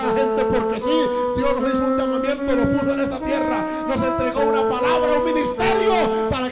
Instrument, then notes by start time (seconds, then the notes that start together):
bassoon
0.00 A3
0.80 B3
1.58 C4
2.34 C#4
3.20 D#4
3.96 E4
4.35 A3
4.75 B3
5.56 A3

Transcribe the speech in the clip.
a la gente, porque sí, Dios nos hizo un llamamiento, nos puso en esta tierra, nos entregó una palabra, un ministerio, para